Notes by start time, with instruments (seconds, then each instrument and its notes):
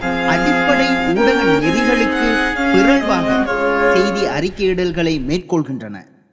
0.00 bassoon F3, viola C4, oboe G#4, violin F5
1.15 bassoon A#3, viola C#4, oboe A#4, violin G5
1.61 bassoon C4, viola D#4, oboe G#4, violin G#5
2.11 violin F#5
2.53 bassoon C#4, viola C#4, violin F5
2.99 bassoon G#3, viola C4, violin D#5
3.27 oboe F#4
3.45 bassoon C#3, viola G#3, oboe F4, violin C#5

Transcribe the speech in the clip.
அடிப்படை ஊடக நெறிகளுக்கு பிறழ்வாக செய்தி அறிக்கையிடல்களை மேற்கொள்கின்றன.